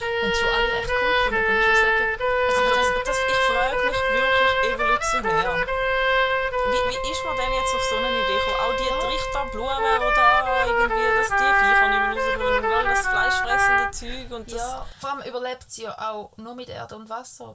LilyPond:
\new Staff \with { instrumentName = "oboe" } { \time 4/4 \tempo 4 = 138 ais'2 b'4 a'4~ | a'4 b'2 c''4~ | c''8 b'8 c''2 d''8 e''8 | a'8 b'8 c''2 b'4 |
c''1~ | c''2~ c''8 a'8 d''4 | c''8 ais'8 a'4 g'2 | c''8 b'8 a'8 g'8 fis'4 g'4 | }